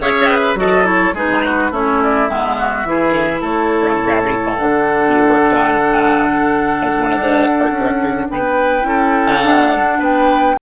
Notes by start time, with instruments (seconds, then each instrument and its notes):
0.00 bassoon C#4, clarinet G#4, oboe C#5, flute E5
0.29 oboe B4
0.55 bassoon F#3, clarinet F#4, oboe A4, flute D#5
0.84 clarinet E4, flute C#5
1.13 bassoon G#3, clarinet D#4, oboe G#4, flute B4
1.44 oboe F#4
1.71 bassoon A3, clarinet C#4, oboe E4, flute C#5
2.03 flute D5
2.27 bassoon G#3, clarinet B3, flute E5
2.58 oboe F#4
2.84 bassoon E3, clarinet E4, oboe G#4
3.40 bassoon A3, oboe A4, flute C#5
4.02 bassoon A2
4.57 bassoon D3, clarinet D4, flute F#5
7.15 bassoon D4
7.70 bassoon C#4
8.30 bassoon B3, oboe B4, flute G5
8.81 bassoon C#4, clarinet E4, oboe A4
9.43 bassoon D4, clarinet D4, flute F#5
9.98 bassoon B3, oboe B4, flute G5